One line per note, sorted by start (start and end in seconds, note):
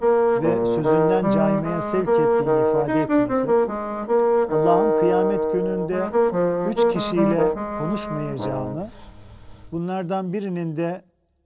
0.00 0.41 A#3
0.42 0.82 A#2
0.83 1.22 D#3
1.22 1.62 G3
1.63 2.04 G#3
2.05 2.44 A#3
2.44 2.85 D#3
2.87 3.07 D#4
3.08 3.28 D4
3.28 3.46 C4
3.46 3.67 A#3
3.67 4.07 G#3
4.07 4.47 A#3
4.48 5.90 D#3
5.90 6.11 G#3
6.12 6.31 A#3
6.31 6.72 F3
6.76 6.93 A#3
6.93 7.14 G#3
7.15 7.36 G3
7.36 7.54 D#3
7.54 8.36 G#3
8.38 8.79 G#2